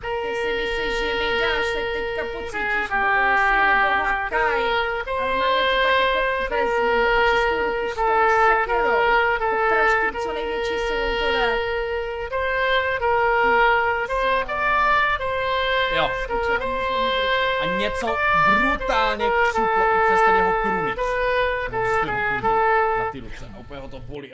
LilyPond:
\new Staff \with { instrumentName = "oboe" } { \time 4/4 \tempo 4 = 83 ais'2.~ ais'8 gis'8 | g'2 ais'4 c''4~ | c''4 ais'2 a'4 | ais'4 a'4 ais'2~ |
ais'4 c''4 ais'4. c''8 | d''4 c''4. ais'8 c''4~ | c''4 d''4 c''8 ais'8 a'4~ | a'4 b'4 a'8 gis'8 a'4 | }